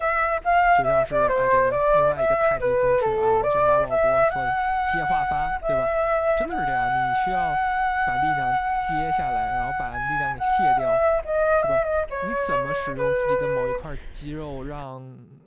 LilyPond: \new Staff \with { instrumentName = "flute" } { \time 4/4 \tempo 4 = 139 e''4 f''4 e''8 d''8 c''4 | d''4 e''4 b'4 a'4 | d''4 e''4 fis''2~ | fis''4 e''2 fis''4~ |
fis''1~ | fis''2. gis''4 | fis''4 e''4 dis''4 e''8 dis''8 | cis''2 b'2 | }